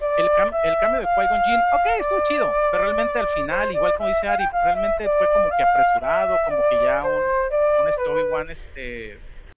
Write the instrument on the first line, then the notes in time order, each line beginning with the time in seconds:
flute
0.00 D5
0.51 E5
1.02 F5
1.98 D5
3.49 C5
3.73 D5
3.99 E5
4.26 F5
4.38 G5
4.52 F5
4.75 E5
5.03 D5
5.50 F5
6.00 E5
6.50 D5
7.02 C5
7.50 D5
7.97 B4